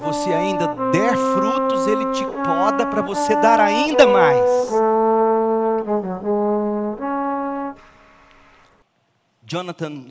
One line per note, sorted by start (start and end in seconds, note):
0.00 0.76 D4
0.76 2.32 C4
2.33 3.11 C#4
3.11 3.89 D4
3.89 4.67 B3
4.69 5.84 A3
5.84 6.01 G#3
6.01 6.21 F#3
6.21 6.97 G#3
6.97 7.75 C#4